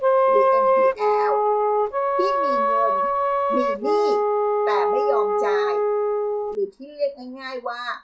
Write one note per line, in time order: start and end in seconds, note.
0.00 0.94 C5
0.95 1.88 G#4
1.90 3.78 C#5
3.78 6.55 G#4